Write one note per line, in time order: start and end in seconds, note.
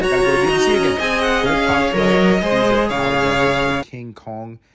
0.00 0.96 F#4
0.00 0.23 F#4
0.00 0.47 C#5
0.00 0.98 A#5
0.23 0.47 F4
0.47 0.73 D#4
0.47 1.67 D#5
0.73 0.97 C#4
0.98 1.44 C4
0.98 1.93 G#4
0.98 1.21 G#5
1.21 1.45 F#5
1.44 1.92 C#4
1.44 1.93 F5
1.67 2.39 C#5
1.93 2.41 F#3
1.93 2.40 A#4
1.93 2.89 D#5
2.40 2.90 G#3
2.40 3.83 G#4
2.40 2.88 C5
2.88 3.83 C#3
2.88 3.83 C#5
2.88 3.83 F5